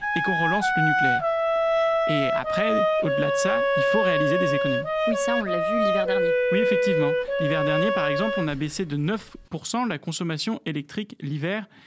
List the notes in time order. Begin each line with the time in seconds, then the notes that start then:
0.00 G#5
0.60 F#5
1.20 E5
2.43 D#5
3.04 C#5
4.84 D#5
5.12 C#5
5.45 D#5
6.05 B4
7.27 C#5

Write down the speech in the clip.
et qu'on relance le nucléaire. Et après, au-delà de ça, il faut réaliser des économies. Oui, ça, on l'a vu l'hiver dernier. Oui, effectivement. L'hiver dernier, par exemple, on a baissé de 9% la consommation électrique l'hiver